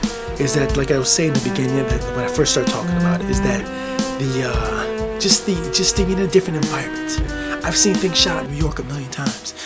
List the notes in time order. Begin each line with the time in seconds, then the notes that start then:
0.03 A#3
0.38 A3
0.81 A#3
1.22 A3
1.42 G3
1.61 A3
1.99 B3
2.42 C4
2.80 F3
3.19 G3
3.62 C4
4.24 A#3
4.44 A3
5.23 A#3
6.47 D#3
6.82 D#4
7.27 D4
7.63 D#4
8.07 C4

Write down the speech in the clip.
is that like I was saying in the beginning, when I first started talking about it, is that the uh, just the just being in a different environment. I've seen things shot in New York a million times.